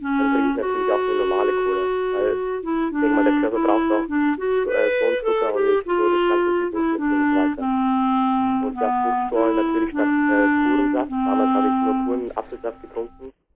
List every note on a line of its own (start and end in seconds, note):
0.00 0.58 C#4
0.59 2.63 F#4
2.63 2.90 E4
2.90 3.49 D4
3.51 4.07 E4
4.07 4.36 D4
4.37 4.66 F#4
4.66 5.22 B4
5.22 5.51 A4
5.53 5.82 G4
5.85 6.71 F4
6.71 6.97 E4
6.97 7.55 D4
7.57 8.72 C4
8.72 9.31 B3
9.32 9.90 E4
9.91 11.07 D4
11.07 12.24 C4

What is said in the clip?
dann trinke ich natürlich auch eine normale Cola. Weil ich denke mal, der Körper braucht auch so, äh, so einen Zucker und nicht so das ganze Süßungsmittel und so weiter. Mhm. Und ja, Fruchtschorlen natürlich statt äh, puren Saft. Damals habe ich nur puren Apfelsaft getrunken